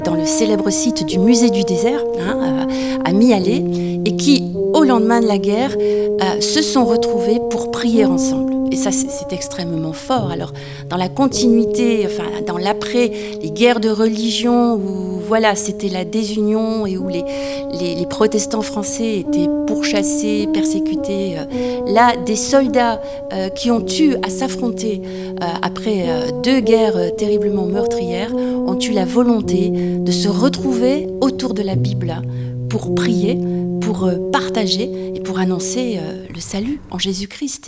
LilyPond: \new Staff \with { instrumentName = "tuba" } { \time 4/4 \tempo 4 = 53 dis'4 ais4 c'4 f4 | g4 gis4 ais4 c'4 | cis'4 cis4 gis2~ | gis2. cis'4~ |
cis'4 d'4 dis'8 cis'8 b4 | cis'4 fis2 b8 a8 | gis8 ais8 b4 f4 fis4 | b,4 f4 fis2 | }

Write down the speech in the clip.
dans le célèbre site du musée du désert hein, euh, à Mialé et qui, au lendemain de la guerre, euh, se sont retrouvés pour prier ensemble. Et ça, c'est extrêmement fort. Alors, dans la continuité, enfin, dans l'après, les guerres de religion, où voilà, c'était la désunion et où les, les, protestants français étaient pourchassés, persécutés, euh, là, des soldats euh, qui ont eu à s'affronter après deux guerres terriblement meurtrières, ont eu la volonté de se retrouver autour de la Bible pour prier pour euh, partager et pour annoncer euh, le salut en Jésus-Christ